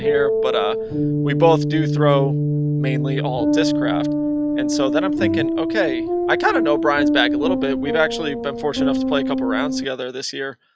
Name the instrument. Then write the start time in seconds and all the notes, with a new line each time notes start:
tuba
0.00 A3
0.90 D3
3.37 D4
5.17 E4
6.06 F4
6.50 E4
6.96 D4
7.42 C4
7.85 A#3
8.76 C4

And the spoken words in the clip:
here. But uh, we both do throw mainly all discraft, and so then I'm Mm-hmm. thinking, okay, I kind of know Brian's bag a little bit. We've actually been fortunate enough to play a couple rounds together this year,